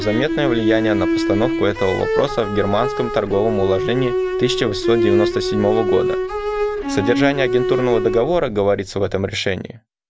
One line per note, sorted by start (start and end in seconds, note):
0.00 0.25 D#4
0.26 1.75 E4
1.75 2.00 B4
2.00 2.25 A4
2.26 3.27 G#4
3.31 4.82 F#4
4.82 5.31 F4
5.31 6.29 F#4
6.29 6.79 G#4
6.82 7.33 C#4
7.34 8.35 F#4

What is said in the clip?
заметное влияние на постановку этого вопроса в Германском торговом уложении 1897 года. Содержание агентурного договора, говорится в этом решении,